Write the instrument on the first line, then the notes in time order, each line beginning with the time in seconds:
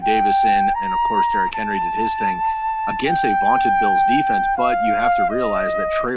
flute
0.00 G5
0.74 A#5
1.52 A5
3.04 G5
4.56 F5
5.29 D#5